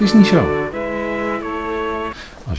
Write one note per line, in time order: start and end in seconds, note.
0.00 0.72 D3
0.00 0.71 F#4
0.00 0.71 A4
0.00 0.71 D5
0.71 1.41 G#3
0.71 2.13 E4
0.71 1.41 B4
0.71 1.41 E5
1.41 2.12 A3
1.41 2.12 A4
1.41 2.13 C#5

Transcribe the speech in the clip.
is niet zo. Als